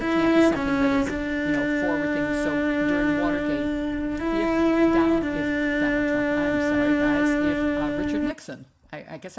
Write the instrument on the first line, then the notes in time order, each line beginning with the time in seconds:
cello
0.00 E4
0.55 C#4
1.09 D4
4.19 E4
5.21 D4